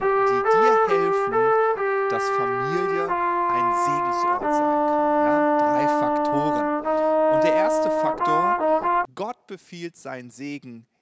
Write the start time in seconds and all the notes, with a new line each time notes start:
0.00 G4
0.44 A4
0.88 G4
1.31 A4
1.76 G4
3.08 F4
4.42 D4
6.84 D#4
8.19 F4
8.59 D#4
8.82 F4